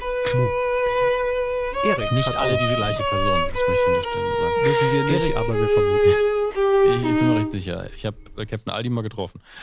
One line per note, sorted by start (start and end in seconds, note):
0.00 1.73 B4
1.73 1.98 C#5
1.98 2.99 D#5
2.99 3.49 C#5
3.54 4.03 B4
4.03 5.51 A#4
5.51 6.52 G#4
6.55 7.02 G4
7.02 7.53 D#4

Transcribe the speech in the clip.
Mu. Erik. Nicht alle diese gleiche Person, das möchte ich an der Stelle nur sagen. Wissen wir nicht, Erik, aber wir vermuten es. Ich, ich, bin mir recht sicher. Ich habe Captain Aldi mal getroffen.